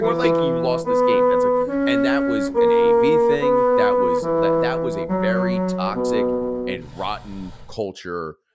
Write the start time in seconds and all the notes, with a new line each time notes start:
0.00 E3
0.83 B3
1.66 C#4
2.54 A#3
3.38 B3
4.21 E3
5.08 F#3
5.92 B2